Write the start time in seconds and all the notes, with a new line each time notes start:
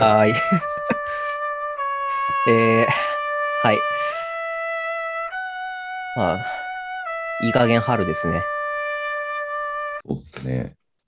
0.00 E5
0.60 D5
1.77 C#5
2.95 D5
4.11 E5
5.30 F#5
7.05 E5
7.64 D5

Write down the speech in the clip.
はーい。えー、はい。まあ、いい加減春ですね。そうですね。